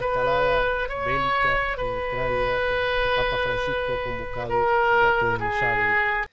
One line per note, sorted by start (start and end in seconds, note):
0.00 0.88 B4
0.88 1.77 C#5
1.77 4.45 B4
4.49 5.38 A#4
5.39 6.26 G#4